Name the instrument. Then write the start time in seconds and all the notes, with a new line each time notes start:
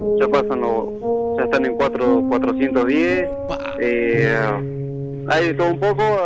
tuba
0.00 G#3
1.02 A#3
2.05 C4
3.09 C#4
4.13 C#3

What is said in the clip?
ya pasan los, ya están en 4, 410, eh, hay de todo un poco,